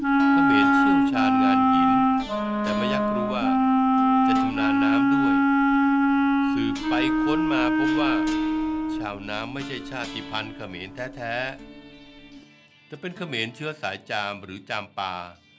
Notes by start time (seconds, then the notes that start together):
0.00 C#4
1.11 C4
2.25 G#3
3.40 C4
4.52 C#4
6.79 D#4
9.05 C#4